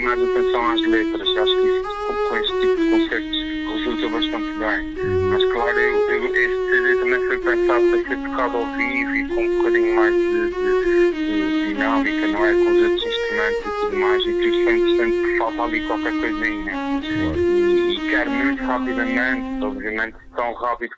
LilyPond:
\new Staff \with { instrumentName = "viola" } { \time 4/4 \tempo 4 = 97 fis'4 e'4 fis'4 gis'4 | fis'8 e'8 dis'2. | fis'4 gis'4 fis'2 | f'4 cis'2 f'4~ |
f'4 fis'8 f'8 dis'4 cis'8 dis'8 | f'4 ais'4 gis'8 fis'8 f'4~ | f'4 dis'2 cis'8 dis'8 | f'4 dis'8 cis'8 c'2 | }